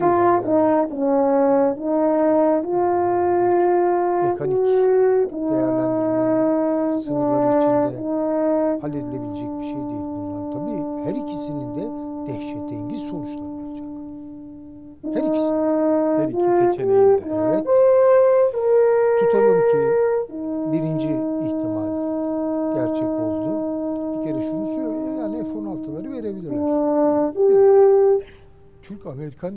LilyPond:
\new Staff \with { instrumentName = "horn" } { \time 4/4 \tempo 4 = 68 f'8 dis'8 cis'4 dis'4 f'4~ | f'4 fis'4 dis'2 | d'4 dis'4 d'2~ | d'1~ |
d'4 dis'4. f'8 g'8 dis'8 | c''4 ais'2 dis'4~ | dis'1~ | dis'2 d'4 g'4 | }